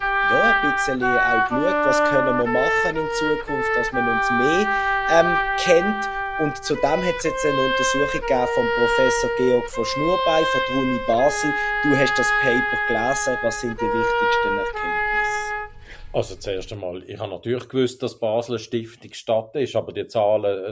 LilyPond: \new Staff \with { instrumentName = "oboe" } { \time 4/4 \tempo 4 = 122 g'2 fis'4 d'4~ | d'4 a'4 ais'4 a'4 | g'1~ | g'4.~ g'16 b'4 c''4~ c''16~ |
c''8. ais'2. c''16~ | c''2~ c''8. gis'4~ gis'16~ | gis'1 | ais'2 gis'2 | }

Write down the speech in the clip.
ja, ein bisschen auch geschaut, was können wir machen in Zukunft, dass man uns mehr ähm, kennt und zudem hat es jetzt eine Untersuchung vom Professor Georg von Schnurbein von der Uni Basel. Du hast das Paper gelesen. Was sind die wichtigsten Erkenntnisse? Also zuerst einmal, ich habe natürlich gewusst, dass Basel eine Stiftungsstadt ist, aber die Zahlen